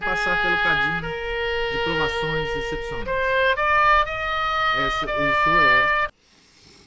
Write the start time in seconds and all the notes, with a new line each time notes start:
0.01 G#4
1.02 A#4
3.06 C5
3.56 D5
4.05 D#5
5.06 D5